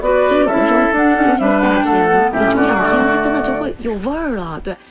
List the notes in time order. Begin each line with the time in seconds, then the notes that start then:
0.00 B3 F#4 B4 D5
0.45 C#4 E4 A4 E5
0.91 D4 F#5
1.14 C#4
1.38 G3 D4 B4 E5
1.60 F#5
1.75 G5
1.84 A3 A4 F#5
2.11 B3
2.31 A2 C#4 G4 E5
2.55 F#4 D5
2.77 D3 A3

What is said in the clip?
所以有的时候就是，尤其是夏天，两一两天它真的就会有味儿了。对，